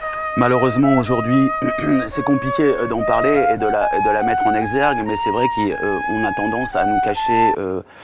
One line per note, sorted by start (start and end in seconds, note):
0.00 0.82 D#5
0.82 1.03 E5
1.05 2.10 D#5
2.10 2.94 C#5
2.96 3.35 D#5
3.35 3.55 F5
3.57 3.78 F#5
3.79 4.19 G#5
4.19 4.61 F#5
4.61 5.03 G#5
5.05 5.68 A#5
5.69 6.71 G#5
6.71 7.13 F#5
7.15 7.55 A5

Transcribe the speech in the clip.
Malheureusement, aujourd'hui, c'est compliqué euh, d'en parler et de, la, et de la mettre en exergue, mais c'est vrai qu'on a tendance à nous cacher euh,